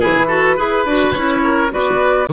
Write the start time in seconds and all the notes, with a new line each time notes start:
0.00 E3 E4 G#4 B4
0.27 F#4 A4
0.56 E4 G#4 B4
0.85 D4 F#4
1.13 C#4 E4 C#5
1.43 A#4
1.70 B3 F#4 B4 D5